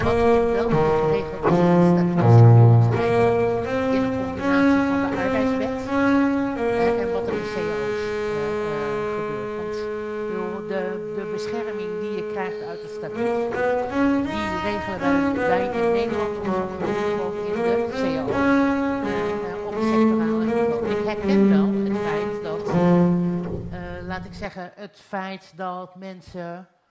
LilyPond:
\new Staff \with { instrumentName = "double bass" } { \time 4/4 \tempo 4 = 82 ais4 dis4 f4 ais,4 | ais4 c'4 cis'4 c'4 | cis'4 ais4 gis2~ | gis1~ |
gis2 ais8 b8 cis'8 dis'8~ | dis'8 cis'8 b8 ais8 gis8 fis8 gis4 | ais8 c'8 cis'4 gis4 a4 | ais8 gis8 g4 gis4 f4 | }